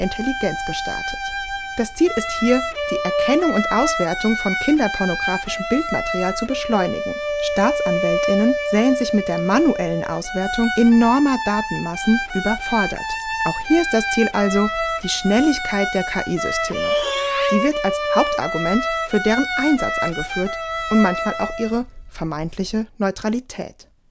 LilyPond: \new Staff \with { instrumentName = "violin" } { \time 4/4 \tempo 4 = 88 g''2. e''4 | d''4 e''4 fis''4 g''4 | e''4. d''2~ d''8~ | d''2. fis''4 |
a''4. g''8 fis''8 g''8 a''4 | g''4 e''4 fis''2 | e''8 d''8 cis''4 d''4 e''4 | fis''4 e''8 fis''16 g''16 e''2 | }